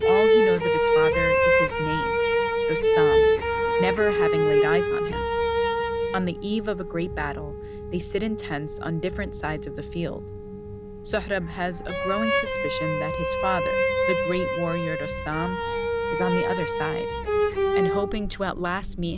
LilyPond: \new Staff \with { instrumentName = "violin" } { \time 4/4 \tempo 4 = 106 a'4 ais'4 c''4 ais'4~ | ais'4 a'4 ais'4 gis'4~ | gis'4 ais'2 gis'4~ | gis'1~ |
gis'1~ | gis'4 cis''4 c''2~ | c''2. ais'4~ | ais'2~ ais'8 gis'8 g'4 | }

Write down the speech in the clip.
all he knows of his father is his name, Rustam, never having laid eyes on him. On the eve of a great battle, they sit in tents on different sides of the field. Sohrab has a growing suspicion that his father, the great warrior Rustam, is on the other side. And hoping to at last meet